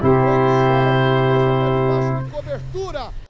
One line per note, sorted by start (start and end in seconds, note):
0.00 2.25 C3
0.00 2.24 E4
0.00 2.23 G4
0.00 2.26 C5